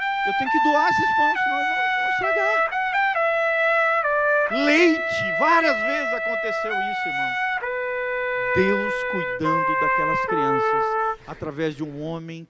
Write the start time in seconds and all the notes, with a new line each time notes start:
0.00 G5
0.45 A5
1.35 F#5
2.22 E5
2.71 F#5
2.93 G5
3.14 E5
4.03 D5
4.50 E5
6.70 F#5
7.62 B4
9.44 C5
10.28 A4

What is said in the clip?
eu tenho que doar esses pães, senão eles vão, vão estragar. Leite, várias vezes aconteceu isso, irmão. Deus cuidando daquelas crianças, através de um homem